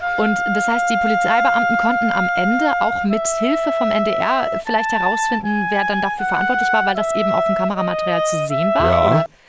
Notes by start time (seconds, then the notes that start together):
0.00 F5
3.08 E5
4.65 A5
5.42 G#5
6.18 F#5
6.94 E5
7.74 D#5
8.49 E5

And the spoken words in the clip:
Und das heißt, die Polizeibeamten konnten am Ende auch mit Hilfe vom NDR vielleicht herausfinden, wer dann dafür verantwortlich war, weil das eben auf dem Kameramaterial zu sehen war? Ja. Oder?